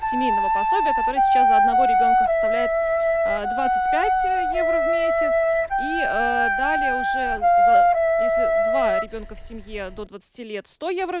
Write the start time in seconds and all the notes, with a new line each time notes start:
0.00 A5
1.15 G5
1.71 F#5
2.26 E5
3.41 F#5
4.53 E5
5.69 G5
7.39 F5
7.93 E5